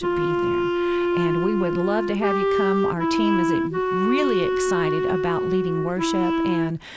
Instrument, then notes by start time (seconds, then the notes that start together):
clarinet
0.01 F4
2.19 G4
2.96 E4
3.69 F#4
5.96 E4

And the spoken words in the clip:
to be there? And we would love to have you come. Our team is really excited about leading worship and